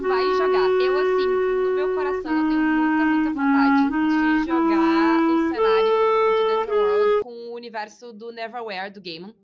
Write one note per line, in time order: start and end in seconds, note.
0.00 2.22 F#4
2.23 3.34 D#4
3.34 3.89 C#4
3.89 4.44 D#4
4.46 5.55 E4
5.55 6.66 A4
6.67 7.22 G#4